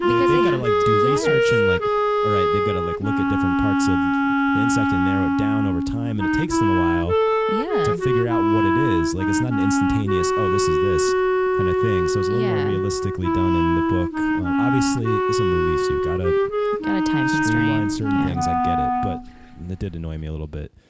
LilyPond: \new Staff \with { instrumentName = "clarinet" } { \time 4/4 \tempo 4 = 100 f'4 gis'4 ais'4 gis'4~ | gis'4 cis'2.~ | cis'2~ cis'16 dis'8 e'4 a'16~ | a'8. gis'8 fis'8 e'4. dis'8 cis'16~ |
cis'8. fis'2.~ fis'16~ | fis'2 e'4. dis'8 | cis'4 fis'2 g'8 gis'8 | dis'2 cis'8 b4. | }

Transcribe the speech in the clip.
Because they've they got to have like do research and like, all right, they've got to like look at different parts of the insect and narrow it down over time, and it takes them a while yeah. to figure out what it is. Like it's not an instantaneous, oh, this is this kind of thing. So it's a little Yeah. more realistically done in the book. Um, obviously, it's a movie, so you've got to Got a time streamline constraint. certain Yeah. things. I get it, but it did annoy me a little bit.